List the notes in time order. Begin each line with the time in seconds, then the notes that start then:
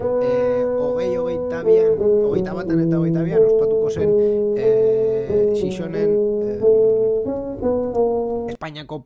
0.00 B3
1.63 A3
1.98 G#3
2.33 F#3
2.66 E3
3.31 A3
3.97 G#3
4.61 A3
5.28 G#3
5.60 F#3
5.93 G#3
6.60 A3
7.25 C#4
7.62 B3
7.93 A#3